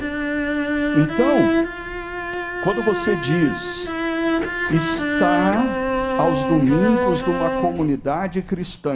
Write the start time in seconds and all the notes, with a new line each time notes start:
0.00 D4
1.08 E4
1.64 F4
3.86 E4
4.44 F4
4.72 E4
4.97 D4
5.55 C4
6.69 B3
7.20 C4